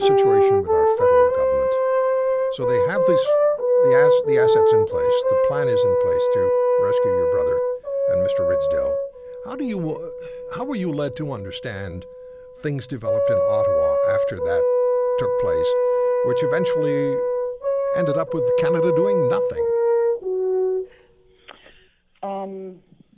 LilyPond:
\new Staff \with { instrumentName = "horn" } { \time 4/4 \tempo 4 = 92 g'4 a'8 b'8 c''2 | b'8 c''8 d''8 b'4 a'4 b'8 | c''8 b'2.~ b'8 | cis''2 b'2~ |
b'1 | cis''2 b'2~ | b'2. cis''4 | b'2 ais'4 fis'4 | }